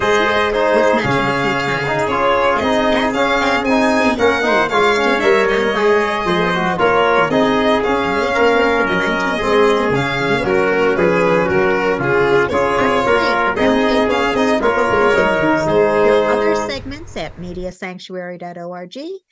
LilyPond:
<<
  \new Staff \with { instrumentName = "violin" } { \time 4/4 \tempo 4 = 115 dis''4 c''4 f''2 | cis''4 dis''4 f''4 gis''4 | fis''4 f''4 e''8 dis''4.~ | dis''4 cis''4 dis''4 f''4~ |
f''4 dis''2 f''4 | ais'4 b'4 ais'4 gis'4 | cis''2 dis''4 f''8 dis''8 | cis''2 c''2 | }
  \new Staff \with { instrumentName = "trumpet" } { \time 4/4 c''4 gis'2.~ | gis'1 | ais'8 c''8 cis''2. | c''4 ais'4 gis'2 |
ais'2 gis'2 | fis'4 gis'4 fis'4 f'4 | gis'4 ais'4 gis'2 | ais'2 gis'2 | }
  \new Staff \with { instrumentName = "trombone" } { \time 4/4 gis'4 dis'4 cis'4. dis'8 | f'4 dis'4 cis'4 dis'4 | cis'8 dis'8 f'8 cis'8 ais'4 gis'4~ | gis'8 fis'8 f'4 dis'4 cis'4~ |
cis'2 c'4 cis'4~ | cis'1 | f'2 dis'4 cis'8 dis'8 | f'4 dis'2. | }
  \new Staff \with { instrumentName = "tuba" } { \time 4/4 gis2 cis2 | cis'4 c'4 cis'4 c'4 | ais4 gis4 g4 gis4 | f4 ais4 c'4 cis'4 |
ais4 fis4 gis4 cis4 | fis4 f4 fis4 cis4 | cis'8 c'8 ais4 c'4 cis'8 c'8 | ais8 gis8 fis8 dis8 gis2 | }
>>